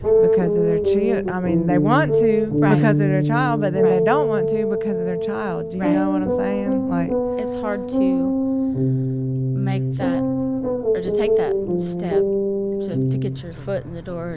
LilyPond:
\new Staff \with { instrumentName = "tuba" } { \time 4/4 \tempo 4 = 144 a4 gis4 g4 fis8 e8 | d4 a4 d2~ | d4 a2.~ | a2 d'4 b4 |
c'4 b2 c'4~ | c'4 c2. | c'4. b8 a8 gis8 a8 g8 | f4 g2 c4 | }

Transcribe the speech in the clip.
because of their child. I mean, they want to Right. because of their child, but then they don't want to because of their child. Do you Right. know what I'm saying? Like, It's hard to make that or to take that step to to get your To foot in the door.